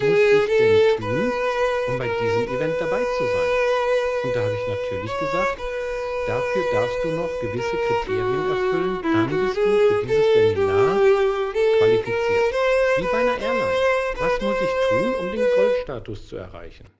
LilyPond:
\new Staff \with { instrumentName = "violin" } { \time 4/4 \tempo 4 = 121 gis'4 a'4 b'2 | ais'4 b'2.~ | b'2~ b'16 cis''4 b'8.~ | b'2.~ b'16 ais'8.~ |
ais'16 fis'2 e'8 fis'8 gis'8.~ | gis'16 a'4 g'2 a'8.~ | a'16 ais'4 c''4 b'8. c''4~ | c''8 b'8 c''2 b'4 | }